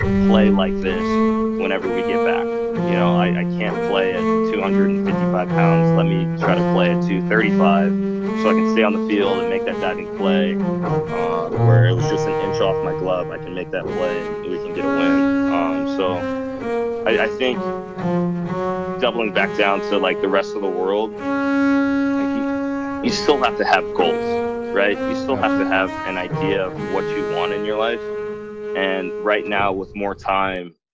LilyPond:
\new Staff \with { instrumentName = "double bass" } { \time 4/4 \tempo 4 = 65 g4 a4 ais4 f4 | ais8 a8 g8 f8 e4 f4 | g4 a4 ais8 gis8 g8 f16 dis16 | ais8 ais,8 dis2 gis4 |
cis'4. c'8 ais8 gis8 fis8 f8 | fis4 gis2 cis'4~ | cis'4 gis4 ais4 c'8 cis'8 | dis'8 dis8 gis2. | }